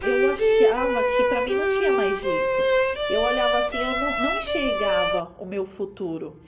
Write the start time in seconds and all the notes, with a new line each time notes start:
0.01 G4
0.38 A4
0.74 B4
1.47 G4
2.22 C5
2.95 D5
3.71 E5
4.46 D5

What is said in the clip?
Eu achava que para mim não tinha mais jeito. Eu olhava assim, eu não, não enxergava o meu futuro.